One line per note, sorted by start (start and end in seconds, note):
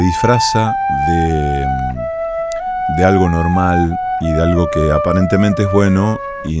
0.00 0.65 A5
0.65 1.27 G5
1.27 1.92 F#5
1.94 2.59 E5
2.59 3.24 F#5
3.24 3.54 G#5
3.54 3.86 G5
3.89 4.21 F#5
4.22 4.54 E5
4.55 5.19 D5
5.19 5.50 E5
5.50 5.83 D5
5.83 6.48 C#5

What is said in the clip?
disfraza de, em, de algo normal y de algo que aparentemente es bueno y